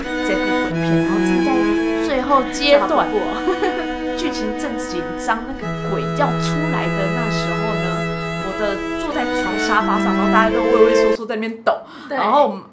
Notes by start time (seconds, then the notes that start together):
0.00 B3 D#4 B4 F#5
0.69 E3 E4 G#5
1.08 F#3
1.42 G#3
1.76 A3
2.11 B3 D#4 F#5
5.60 E3 G#4 E5
8.42 E4
9.09 B3 D#4 F#5
9.47 A3
9.79 G3 E4 E5
10.49 A3 A4 C5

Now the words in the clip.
这部鬼片，然后正在最后阶段。剧情正紧张，那个鬼要出来的那时候呢，我的坐在床沙发上，然后大家都畏畏缩缩在那边抖，然后